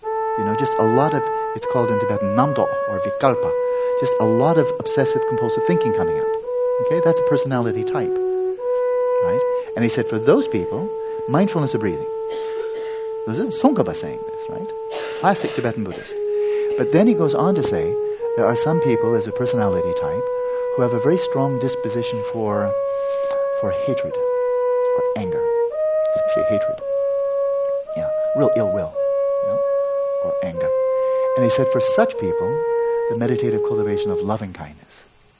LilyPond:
\new Staff \with { instrumentName = "horn" } { \time 4/4 \tempo 4 = 56 a'4. b'8 cis''4 b'4~ | b'8 a'4. b'4 fis'4 | b'4 a'2.~ | a'2. gis'4~ |
gis'4 ais'4 b'2~ | b'4 cis''4. b'4 ais'8 | dis''4 cis''4 dis''4 cis''4~ | cis''8 c''4. ais'4 gis'4 | }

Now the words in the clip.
You know, just a lot of, it's called in Tibetan namdo or vikalpa, just a lot of obsessive compulsive thinking coming up. Okay, that's a personality type. Right? And he said for those people, mindfulness of breathing. This is Tsongkhapa saying this, right? Classic Tibetan Buddhist. But then he goes on to say there are some people as a personality type who have a very strong disposition for, for hatred or anger, especially hatred. Yeah, real ill will, you know, or anger. And he said for such people, the meditative cultivation of loving kindness